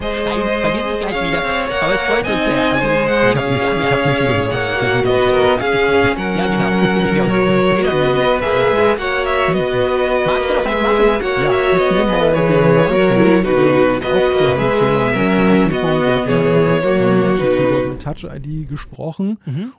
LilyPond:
<<
  \new Staff \with { instrumentName = "violin" } { \time 4/4 \tempo 4 = 107 dis''2 f''4 fis''4 | gis''4. fis''8 f''2 | fis''4 dis''4 f''4 fis''4~ | fis''4 cis''4 dis''4 e''4 |
fis''8 e''8 dis''2 e''4 | fis''8 e''8 dis''4 cis''2 | b'4 dis''4 e''2 | dis''4 cis''2 b'4 | }
  \new Staff \with { instrumentName = "violin" } { \time 4/4 c''2 cis''2 | dis''4 c''4 cis''2~ | cis''4 b'8 ais'8 gis'4 ais'4~ | ais'2 b'2 |
cis''4 b'2. | cis''4. b'4. ais'4 | fis'4 b'2 ais'4 | fis'4 gis'4 fis'2 | }
  \new Staff \with { instrumentName = "viola" } { \time 4/4 gis'2. ais'4 | dis'4 gis'2.~ | gis'8 fis'4. cis'2~ | cis'4 fis'2 gis'4 |
fis'2. gis'4 | fis'4. gis'16 a'16 gis'4 fis'8 e'8 | dis'4 fis'4 gis'4 cis'4 | b2 ais4 dis'4 | }
  \new Staff \with { instrumentName = "cello" } { \time 4/4 gis2 cis'8 c'8 ais4 | c'4 gis4 cis'2 | ais4 b4 cis'4 fis4~ | fis2 b4 ais8 gis8 |
ais4 b4. ais8 gis4 | ais4 b4 e4 fis4 | b,4 b8 ais8 gis4 fis4 | b4 e4 fis4 b,4 | }
>>